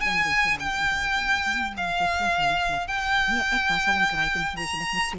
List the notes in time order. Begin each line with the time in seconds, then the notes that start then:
0.00 G#5
0.59 G5
1.77 F5
2.87 G5
4.56 A#5